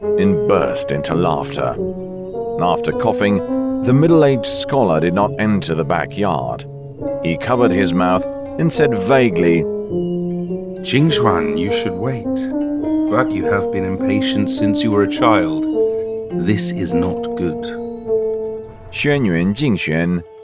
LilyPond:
\new Staff \with { instrumentName = "tuba" } { \time 4/4 \tempo 4 = 103 gis4 cis'4 cis4 fis4 | ais4 b4 c'4 cis'4~ | cis'4 cis2. | cis'4 c'4 cis'4 ais4 |
gis4 f4 fis4 gis4 | ais4 c'8 d'8 dis'4 ais4 | c'4 d'4 dis'4 a4 | f4 ais2 a4 | }